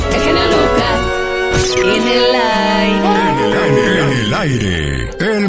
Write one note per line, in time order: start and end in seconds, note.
0.00 0.42 C#4
0.00 0.84 G#4
0.00 1.67 C#5
0.00 0.84 E5
0.42 0.82 B3
0.82 1.66 A#3
0.82 2.50 F#4
0.82 1.67 F#5
1.67 2.50 B3
1.67 2.49 B4
1.67 3.35 D#5
2.49 3.35 G3
2.49 4.21 D#4
2.49 3.33 A#4
3.35 4.20 G#3
3.35 4.18 G#4
3.35 4.19 B4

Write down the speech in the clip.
El genio Lucas. En el aire. En el aire. En el aire. El